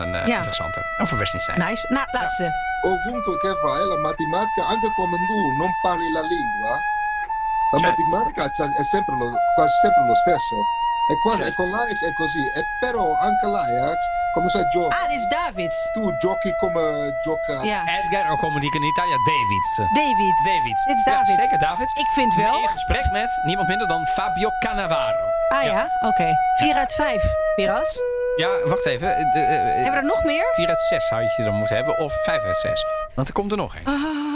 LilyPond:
\new Staff \with { instrumentName = "flute" } { \time 4/4 \tempo 4 = 58 e''2 fis''4 d''4 | a''2 gis''4 a''4 | gis''4 f''4 ais''4 gis''4~ | gis''8 fis''8 f''2 e''4~ |
e''4 gis''4 b''4 a''4 | g''4 a''4 fis''2 | e''4 fis''4 dis''4 b'4 | fis''4 e''2 dis''4 | }